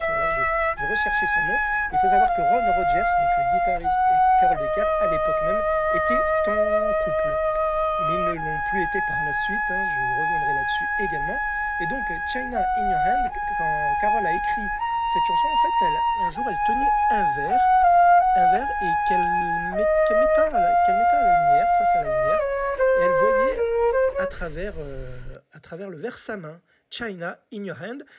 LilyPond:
\new Staff \with { instrumentName = "flute" } { \time 4/4 \tempo 4 = 79 e''4 gis''4. fis''8 f''4~ | f''4 fis''4 dis''2~ | dis''2. gis''4~ | gis''1~ |
gis''8 fis''4 gis''2 ais''8~ | ais''4. gis''4. fis''8 f''8 | fis''8 gis''4. dis''4 f''4~ | f''4 dis''8 cis''8 c''4 ais'8 c''16 cis''16 | }